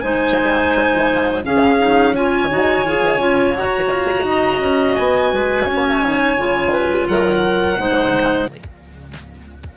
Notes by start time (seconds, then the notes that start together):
0.00 G#3 D#4 C5 G#5
1.42 C#4 G#4 F5
1.78 D#4
2.14 F4 C#5 G#5
2.49 D#4 F#4
2.84 F4 G#4
3.17 C#4 F4
3.57 F#4 A#5
3.89 F4
4.23 D#4 D#5
4.59 C#4
4.95 B3 G#5
5.32 G#3 B4
5.65 C#4 C#5
6.02 D#4
6.37 C#3 F4
6.70 B4
7.07 F#3 A#4 F#5
7.77 G#3 D#4 C5